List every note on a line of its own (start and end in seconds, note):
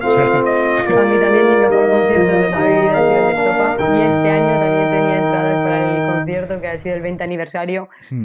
0.00 0.85 A3
0.00 0.85 C4
0.00 1.69 F4
0.00 0.42 F5
0.45 0.86 D#5
0.85 2.52 A#3
0.85 1.27 A#3
0.85 1.69 D5
1.27 1.68 G#3
1.68 2.09 G3
1.68 2.10 D#4
1.68 2.93 D#5
2.10 2.54 F3
2.10 2.52 F4
2.53 2.94 D#3
2.53 3.35 D#4
2.53 2.94 G4
2.93 3.77 A#3
2.93 3.34 G#4
2.93 3.77 F5
3.34 3.77 D4
3.34 6.26 A#4
3.78 6.28 D#3
3.78 6.29 D#4
3.78 6.28 G5